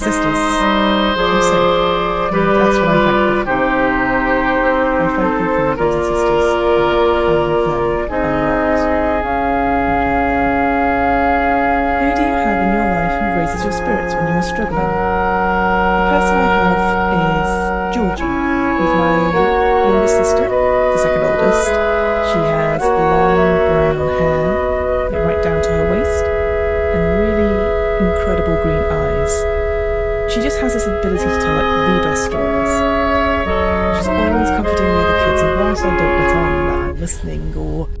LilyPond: <<
  \new Staff \with { instrumentName = "flute" } { \time 4/4 \tempo 4 = 52 dis''4 d''2 c''4~ | c''4 d''2 dis''4 | f''2.~ f''8. gis''16~ | gis''8. fis''2. gis''16~ |
gis''8. fis''8 e''8 dis''4 e''4 fis''16~ | fis''16 e''8 dis''4 e''2~ e''16~ | e''2. gis''4 | e''4 dis''8 e''16 fis''16 dis''4 cis''4 | }
  \new Staff \with { instrumentName = "oboe" } { \time 4/4 c''2 b'4 g'4~ | g'8 a'8 ais'2 gis'4~ | gis'1~ | gis'8. ais'2. cis''16~ |
cis''4.~ cis''16 b'2 cis''16~ | cis''8. b'2.~ b'16~ | b'2. dis''4 | cis''4. c''16 ais'16 c''4 gis'4 | }
  \new Staff \with { instrumentName = "clarinet" } { \time 4/4 dis'4 gis'4 g'8 f'8 dis'4~ | dis'4 f'2 dis'4 | cis'1~ | cis'2.~ cis'8. e'16~ |
e'8. fis'2 gis'4 fis'16~ | fis'4.~ fis'16 gis'2~ gis'16~ | gis'1~ | gis'4 a'8 dis'8 gis'8 fis'8 f'4 | }
  \new Staff \with { instrumentName = "bassoon" } { \time 4/4 gis8 g8 f4 g4 c4 | c'4 ais2 c'4 | cis'2.~ cis'8. f16~ | f8. fis2. cis'16~ |
cis'16 b8 ais4 b8. a16 gis4 ais16~ | ais8. b4 e2~ e16~ | e2. c'4 | cis'4 fis4 gis4 cis4 | }
>>